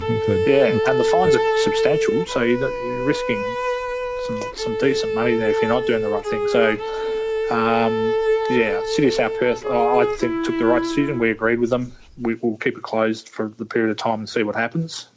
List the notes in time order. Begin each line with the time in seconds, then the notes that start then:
0.00 A4
2.26 B4
4.57 A4
6.23 G#4
6.78 A4
9.62 G#4
10.19 E4